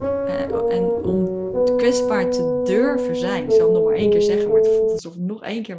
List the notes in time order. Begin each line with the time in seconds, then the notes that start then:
0.00 C#4
0.51 A#3
1.04 F#3
1.53 B3
3.47 A3
3.99 G#3
4.48 A3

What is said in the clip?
eh, en om kwetsbaar te durven zijn. Ik zal nog maar één keer zeggen, maar het voelt alsof ik nog één keer